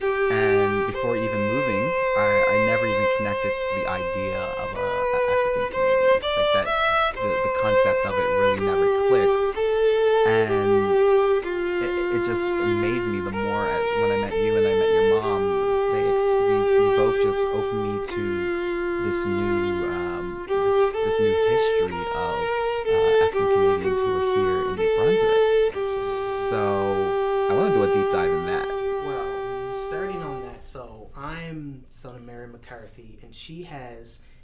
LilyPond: \new Staff \with { instrumentName = "violin" } { \time 4/4 \tempo 4 = 63 g'4 c''2.~ | c''4 b'4 c''8 d''8 e''8 c''8~ | c''8 b'8 g'4 a'4 g'4 | f'2 ais'4 a'4 |
g'2. f'4~ | f'4. g'8 a'4 ais'4 | a'8 g'8 fis'4 a'4 g'4~ | g'1 | }